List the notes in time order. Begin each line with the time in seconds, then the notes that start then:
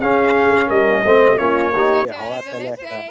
0.00 C#4 G#4 F5
0.67 G3 A#4 D#5
1.04 A3 C4 C5
1.37 A#3 C#4 F4 C#5
1.72 D#4 G4